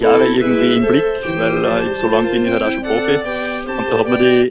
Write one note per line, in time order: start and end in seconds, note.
0.00 0.40 A3
0.00 0.40 C4
0.00 0.38 E4
0.00 0.40 A4
0.38 0.82 G#3
0.38 0.81 E4
0.38 0.79 B4
0.38 1.21 E5
0.79 1.23 A3
0.79 1.22 A4
0.79 2.81 C5
1.22 1.61 E3
1.22 2.00 G4
1.22 1.63 G5
1.61 1.82 F3
1.61 2.44 A5
1.85 2.02 G3
2.00 2.22 A3
2.00 2.60 F4
2.23 2.43 A#3
2.43 3.24 C4
2.43 2.83 G5
2.63 2.83 E4
2.81 3.24 A4
2.81 3.62 D5
2.81 3.23 F#5
3.24 3.64 B3
3.24 4.44 G4
3.24 3.65 G5
3.63 3.86 C4
3.63 4.04 C5
3.63 4.05 A5
3.87 4.03 A3
4.03 4.44 B3
4.03 4.44 D5
4.03 4.44 G5